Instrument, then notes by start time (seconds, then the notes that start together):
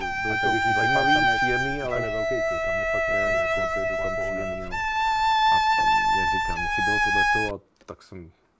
violin
0.00 G5
1.90 E5
4.70 A5
6.56 G#5